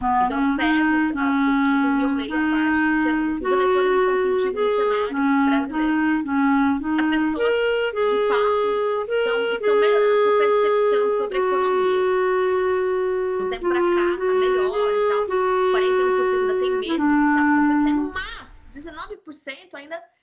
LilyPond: \new Staff \with { instrumentName = "clarinet" } { \time 4/4 \tempo 4 = 106 b8 cis'8 dis'4 cis'2 | dis'2 fis'2 | gis'4 cis'4 dis'4 cis'4 | dis'4 ais'4 gis'2 |
ais'4 gis'2. | fis'1 | f'4 fis'4 gis'4 fis'4~ | fis'4.~ fis'16 e'16 d'2 | }